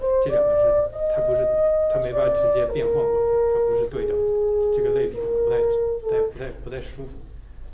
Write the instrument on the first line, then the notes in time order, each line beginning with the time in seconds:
horn
0.00 C5
0.29 D5
0.92 D#5
2.12 D5
2.69 A#4
3.91 G#4
5.13 A#4
6.02 A4